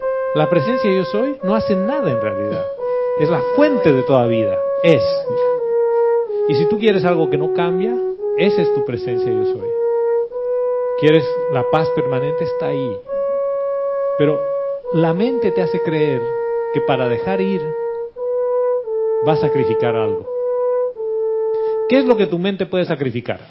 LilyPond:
\new Staff \with { instrumentName = "horn" } { \time 4/4 \tempo 4 = 86 c''2 cis''2 | b'2 cis''4. b'8 | ais'4 gis'8. fis'2 gis'16~ | gis'8. fis'4 ais'4 b'4~ b'16~ |
b'2~ b'8. cis''4~ cis''16~ | cis''4~ cis''16 b'8 ais'2~ ais'16~ | ais'2 b'4 a'4~ | a'4 b'4 a'2 | }